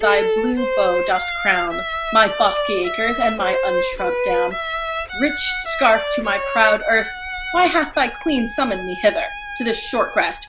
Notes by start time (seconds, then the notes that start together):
0.00 A4
0.56 C5
1.12 F5
1.70 E5
2.26 D5
2.83 E5
3.38 C5
3.98 B4
4.50 E5
5.08 F#5
5.65 E5
5.93 D5
6.24 C#5
6.79 F#5
7.93 G#5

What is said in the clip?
thy blue bow dost crown my bosky acres and my unshrubbed down. Rich scarf to my proud earth, why hath thy queen summoned me hither to this short grassed